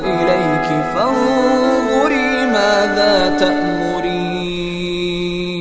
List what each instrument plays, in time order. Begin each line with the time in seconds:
0.00 bassoon E3, clarinet B3, oboe G#4, flute E5
1.04 bassoon A3, clarinet C#4, oboe A4
1.34 bassoon B3, clarinet D4
1.59 bassoon C#4, clarinet E4
1.83 bassoon A3, clarinet C#4
2.09 clarinet D4, bassoon D4, flute F#5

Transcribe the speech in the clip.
إليك فانظري ماذا تأمرين